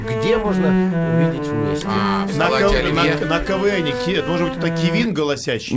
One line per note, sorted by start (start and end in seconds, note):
0.02 0.45 A3
0.45 0.91 F#3
0.91 1.35 E3
1.35 1.81 D3
1.83 2.29 G3
2.31 2.76 A3
2.76 3.21 D3
3.21 3.44 D4
3.44 3.67 C4
3.67 4.13 B3
4.16 4.56 C4
4.56 5.02 E3